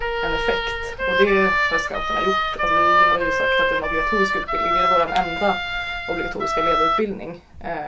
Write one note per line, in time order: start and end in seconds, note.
0.00 0.96 A#4
0.98 1.26 C5
1.26 1.89 D5
1.93 2.57 D#5
2.57 3.19 D5
3.19 3.82 C5
3.82 4.46 D5
4.47 5.07 E5
5.07 6.34 F5
6.39 7.01 E5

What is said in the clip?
en effekt. Och det har scouterna gjort. Alltså vi har ju sagt att det är en obligatorisk utbildning. Det är vår enda obligatoriska ledarutbildning.